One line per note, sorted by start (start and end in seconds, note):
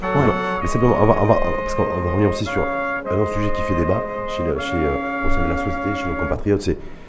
0.00 0.61 F#3
0.00 0.61 A4
0.00 1.21 C#5
0.00 0.61 F#5
0.61 2.44 G#3
0.61 6.36 G#4
0.61 2.43 D#5
1.24 2.44 C5
2.44 3.04 C#3
2.44 3.03 C#5
2.44 3.04 F5
3.03 4.56 G#3
3.03 4.53 C5
3.03 4.56 D#5
4.53 6.36 C#4
4.53 6.35 C#5
4.53 6.36 F5